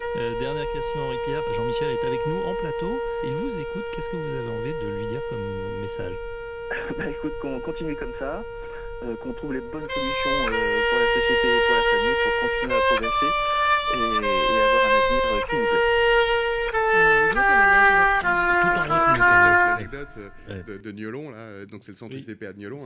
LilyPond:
\new Staff \with { instrumentName = "oboe" } { \time 4/4 \tempo 4 = 97 ais'1~ | ais'1~ | ais'1~ | ais'1 |
c''4 ais'2.~ | ais'8 c''8 d''2 c''4~ | c''4 ais'2 a'4 | g'4. f'4 e'8 f'4 | }